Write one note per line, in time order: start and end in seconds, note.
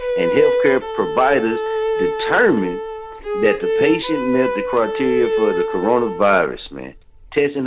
0.00 0.80 B4
0.80 3.20 A4
3.23 3.60 G#4
3.60 4.00 A4
4.02 4.80 B4
4.80 6.40 A4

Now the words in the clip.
and healthcare providers determined that the patient met the criteria for the coronavirus, man. Testing